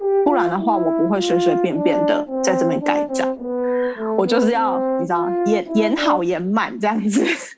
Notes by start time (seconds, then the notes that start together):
0.00 G4
0.27 F4
0.58 E4
1.13 F4
1.70 D4
2.26 C4
2.80 D4
3.07 C4
3.39 B3
3.95 A3
4.23 B3
4.52 C4
5.08 F4
5.66 E4
5.96 D4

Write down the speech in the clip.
不然的话我不会随随便便的在这边盖章。我就是要你知道演演好演满这样子。